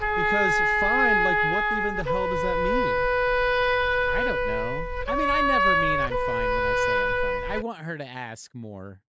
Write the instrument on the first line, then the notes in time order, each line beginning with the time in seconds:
oboe
0.00 G#4
2.05 B4
5.06 C#5
6.10 B4